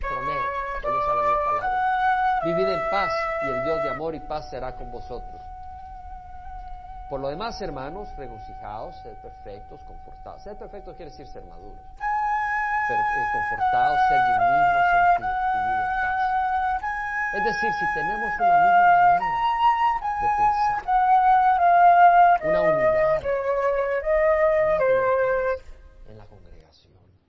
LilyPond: \new Staff \with { instrumentName = "flute" } { \time 4/4 \tempo 4 = 75 cis''4 d''4 fis''4 e''4~ | e''4 fis''2.~ | fis''1~ | fis''2. gis''4~ |
gis''4 fis''4 f''4 fis''4~ | fis''4 gis''2 f''4 | ais''4 gis''4 fis''4 f''4 | dis''4 cis''4 dis''4 c''4 | }